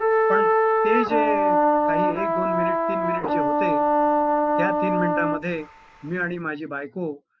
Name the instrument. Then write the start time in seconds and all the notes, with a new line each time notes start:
trombone
0.00 A4
1.09 D4
2.14 E4
3.27 D4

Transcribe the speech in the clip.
पण ते जे काही एक दोन मिनिट तीन मिनिट जे होते त्या तीन मिनिटामध्ये मी आणि माझी बायको